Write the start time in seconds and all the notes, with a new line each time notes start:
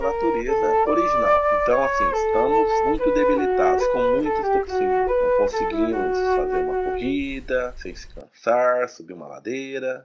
0.00 A#4
0.47 A4
0.86 D5
1.71 C#5
2.12 A4
2.99 B4
3.36 F#4
3.79 B4
4.24 A4
4.42 G4
4.67 F#4
5.07 B4
5.52 A4
5.71 E4
5.91 F#4